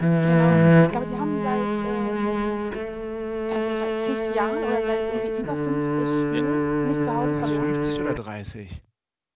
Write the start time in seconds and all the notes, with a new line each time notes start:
0.00 E3
0.90 G#3
2.74 A3
5.44 D3